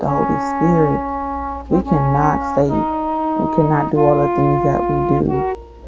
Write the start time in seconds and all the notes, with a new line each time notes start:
0.00 C#4
1.67 C4
1.81 C#4
2.65 D#4
3.92 F4
5.25 F#4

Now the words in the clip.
the Holy Spirit, we cannot say, we cannot do all the things that we do.